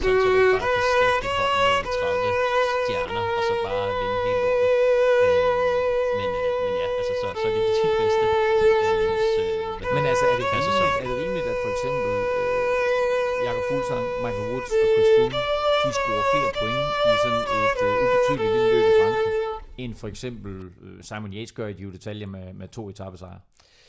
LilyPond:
\new Staff \with { instrumentName = "violin" } { \time 4/4 \tempo 4 = 98 fis'4 b'4 cis''4 b'4~ | b'4 ais'4 b'2~ | b'1 | a'1 |
b'4 cis''4 b'2~ | b'1 | a'4 d''4 cis''4 d''4~ | d''8 cis''8 b'4 a'2 | }